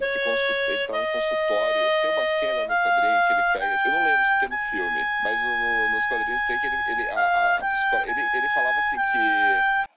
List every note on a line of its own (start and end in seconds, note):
0.00 0.90 C#5
0.91 2.68 D#5
2.68 3.57 F5
3.59 4.48 G5
4.49 7.15 G#5
7.15 7.60 F5
7.60 8.05 G5
8.06 8.96 G#5
8.96 9.85 G5